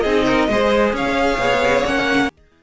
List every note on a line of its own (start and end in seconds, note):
0.00 0.48 C4
0.00 0.50 D#4
0.00 0.25 G#4
0.00 0.90 D#5
0.26 0.48 A#4
0.48 0.92 G#3
0.48 1.84 G#4
0.48 0.95 C5
0.92 1.37 C#4
0.92 2.29 C#5
0.92 1.86 F5
1.38 1.83 B3
1.84 2.29 A#3
1.84 2.29 C#4
1.84 2.29 F#5